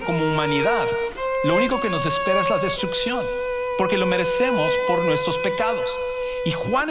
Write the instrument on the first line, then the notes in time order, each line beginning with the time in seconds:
violin
0.00 A#4
1.16 C5
1.70 C#5
2.77 B4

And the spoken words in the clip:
como humanidad lo único que nos espera es la destrucción, porque lo merecemos por nuestros pecados. Y Juan